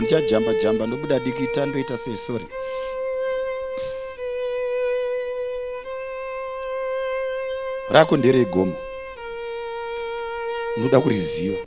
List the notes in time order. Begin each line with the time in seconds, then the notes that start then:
0.00 A4
0.81 A#4
2.50 C5
4.17 B4
5.83 C5
9.16 A#4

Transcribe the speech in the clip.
ndichajamba jamba ndobuda dikita ndoita sei rako nderegomo unoda kuriziva